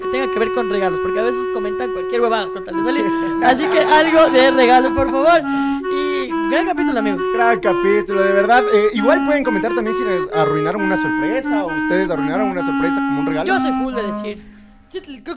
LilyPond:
\new Staff \with { instrumentName = "clarinet" } { \time 4/4 \tempo 4 = 134 fis'1~ | fis'2 e'2 | fis'4 e'2. | cis'4 fis'4 e'4 d'8 cis'8 |
fis'4 f'4 fis'4 gis'4 | cis'4 dis'8 f'8 fis'4 gis'4 | dis'4. d'8 dis'4 cis'8 c'8 | cis'2 c'4 gis4 | }